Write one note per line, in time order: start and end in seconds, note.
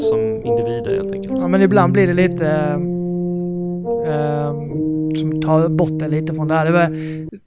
0.00 0.43 A3
0.45 0.85 A#3
0.85 1.28 G3
1.28 1.69 C4
1.69 2.12 C3
2.17 3.83 F3
3.83 4.69 A#3
4.70 7.27 D#3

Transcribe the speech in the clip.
som individer helt enkelt. Ja, men ibland blir det lite ehm, ehm som tar bort det lite från det här. Det var,